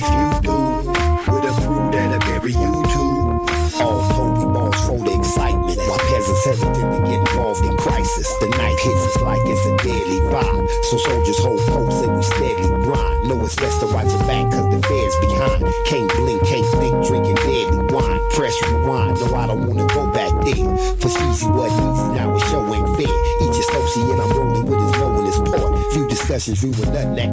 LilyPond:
\new Staff \with { instrumentName = "saxophone" } { \time 4/4 \tempo 4 = 73 d'8 dis'8 f'8 d'8 dis'4 f'4~ | f'8 dis'4. f'4 c''4 | ais'2 c''2 | ais'1~ |
ais'8 gis'8 g'4 c''4 ais'4~ | ais'1 | gis'4 fis'8 f'8 dis'4 gis'4 | ais'2 gis'2 | }